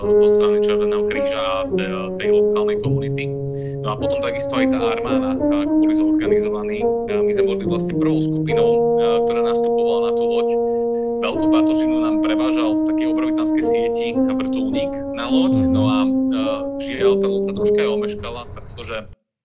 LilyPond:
\new Staff \with { instrumentName = "tuba" } { \time 4/4 \tempo 4 = 106 gis2 cis'4 fis4 | gis4 cis2 cis'4 | c'8 ais8 c'8 d'8 dis'4 gis4 | ais8 gis8 g8 f8 dis4 ais4~ |
ais1 | dis'1 | ais4 c'4 cis'4 c'4~ | c'4 cis'4 g4 gis4 | }